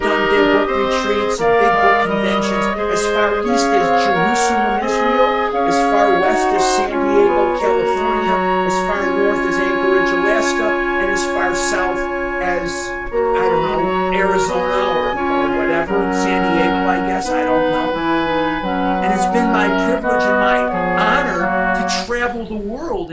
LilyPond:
<<
  \new Staff \with { instrumentName = "flute" } { \time 4/4 \tempo 4 = 87 dis''2 f''4 dis''4~ | dis''4 f''4 fis''4 gis''4 | f''4 fis''4 gis''4 ais''4~ | ais''4 gis''2.~ |
gis''2. ais''4~ | ais''4 gis''2 fis''4~ | fis''2 gis''4 fis''4~ | fis''8 e''8 dis''4 cis''2 | }
  \new Staff \with { instrumentName = "oboe" } { \time 4/4 ais'4 c''4 d''4 dis''8 cis''8 | c''4 cis''2 dis''4 | cis''4. c''8 cis''2~ | cis''1~ |
cis''2.~ cis''8 b'8 | cis''8 ais'8 dis''4 cis''8 gis'8 ais'4~ | ais'4 b'2. | ais'4 fis'4 gis'4 fis'4 | }
  \new Staff \with { instrumentName = "clarinet" } { \time 4/4 g'4. gis'8 ais'2 | gis'2 ais'4 gis'4~ | gis'4 fis'4 f'4 fis'4~ | fis'4 f'2.~ |
f'2. fis'4~ | fis'2 f'4 cis'4~ | cis'4 dis'4 e'8 dis'8 cis'8 b8 | cis'4 b2 ais4 | }
  \new Staff \with { instrumentName = "bassoon" } { \time 4/4 dis'8 d'8 c'4 ais8 gis8 g4 | gis4 cis'8 c'8 ais4 c'4 | cis'4 dis'4 cis'8 b8 ais8 gis8 | fis4 cis'2.~ |
cis'2. ais8. gis16 | fis4 b4 cis'4 fis4~ | fis4 b4 e4 fis4~ | fis4 b4 f4 fis4 | }
>>